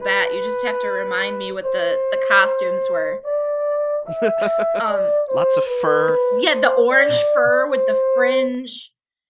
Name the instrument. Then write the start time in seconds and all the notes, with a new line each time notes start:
horn
0.00 B4
1.62 C5
3.24 D5
4.06 E5
4.88 D5
5.27 C5
5.65 B4
6.48 C5
6.89 D5
7.69 C5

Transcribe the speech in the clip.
bat, you just have to remind me what the the costumes were. Um, Lots of fur. yeah, the orange fur with the fringe.